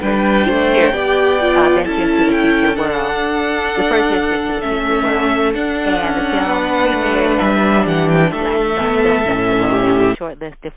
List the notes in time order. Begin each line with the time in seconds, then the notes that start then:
0.00 G3 D4 B4 G5
0.46 A3 C5
0.92 B3 G4 D5
1.41 F4
1.84 C#4 E4 A4 A5
2.30 G5
2.75 D4 F#5
4.61 A3 C#4 E5
5.53 D4 F#5
6.01 C#4
6.46 B3 B4
6.93 A3
7.39 G3 E5
7.83 E3 G4 F#5
8.08 G5
8.30 A3 A4 E5
8.78 B3
9.24 A2 C#4
9.69 G4